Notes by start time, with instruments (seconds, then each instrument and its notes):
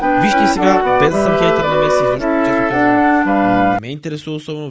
0.00 bassoon B3, clarinet D4, oboe B4, flute G5
0.28 bassoon C#4, clarinet E4
0.55 bassoon D4, clarinet F#4, oboe A4, flute F#5
0.82 bassoon B3, oboe D5
1.09 bassoon G3, clarinet G4, oboe B4, flute E5
1.38 bassoon A3
1.62 bassoon B3, clarinet F#4, flute D5
2.17 bassoon C#4, clarinet E4, oboe A4, flute E5
2.70 clarinet D4, bassoon D4, flute F#5
3.24 bassoon G3, oboe B4, flute F5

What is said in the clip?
Вижте и сега, без да съм хейтър на Меси, защото честно казано не ме интересува особено.